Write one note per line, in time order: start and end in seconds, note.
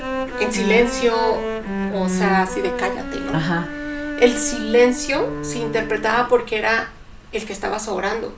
0.00 0.27 C4
0.30 0.53 B3
0.53 0.80 G3
0.82 1.09 C4
1.09 1.34 B3
1.34 1.61 A3
1.65 1.92 G3
1.93 2.46 F#3
2.46 2.99 B3
2.99 3.53 C#4
3.53 5.13 D4
5.13 6.21 D3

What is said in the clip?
en silencio, o sea, así de cállate, ¿no? Ajá. El silencio se interpretaba porque era el que estabas orando.